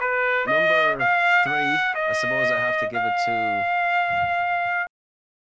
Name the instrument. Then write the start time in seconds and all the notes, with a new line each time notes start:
trumpet
0.00 B4
0.46 D#5
0.99 F5
1.46 F#5
1.94 D#5
2.93 F5